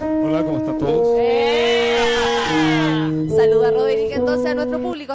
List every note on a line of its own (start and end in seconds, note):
0.00 0.81 D#4
0.84 2.45 A#3
2.45 3.27 D#3
3.29 4.11 A3
4.15 4.93 B3